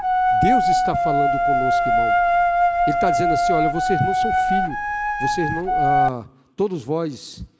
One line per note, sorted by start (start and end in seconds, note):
0.00 0.91 F#5
0.91 3.72 F5
3.73 4.67 F#5
4.68 5.62 G#5
5.65 6.09 F#5